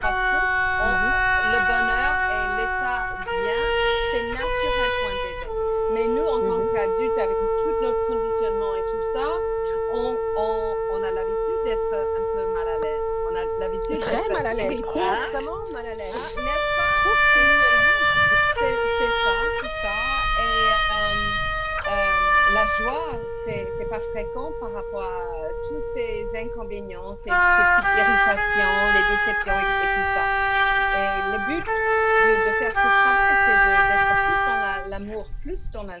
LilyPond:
\new Staff \with { instrumentName = "oboe" } { \time 4/4 \tempo 4 = 55 fis'2. ais'4 | b'4 a'2.~ | a'1~ | a'2. d''4~ |
d''4 ais'4 dis''2 | d''4 ais'2.~ | ais'4 f'8 g'8 gis'4 g'4~ | g'4 a'4 g'2 | }